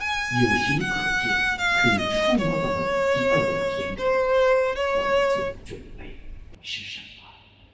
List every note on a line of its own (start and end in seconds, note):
0.00 0.79 G#5
0.80 1.58 F#5
1.58 1.97 F5
1.98 2.37 D#5
2.38 3.95 C#5
3.98 4.75 C5
4.75 5.54 C#5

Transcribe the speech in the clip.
有形可见、可以触摸到的第二位天主，我们做的准备是什么？